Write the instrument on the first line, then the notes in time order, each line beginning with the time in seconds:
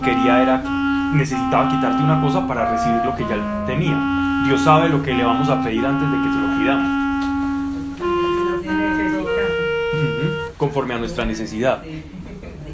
clarinet
0.00 C4
0.61 C#4
1.29 C4
2.54 A#3
3.17 G#3
3.83 C#4
5.06 C4
5.73 C#4
7.99 F4
8.63 D#4
9.23 A#4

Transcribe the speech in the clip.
quería era necesitaba quitarte una cosa para recibir lo que ya tenía. Dios sabe lo que le vamos a pedir antes de que se lo pidamos, conforme a nuestra necesidad.